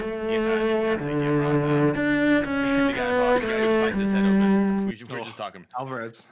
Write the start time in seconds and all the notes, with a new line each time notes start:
0.00 A3
0.99 D3
1.94 D4
2.44 C#4
2.95 B3
3.41 A3
3.93 G3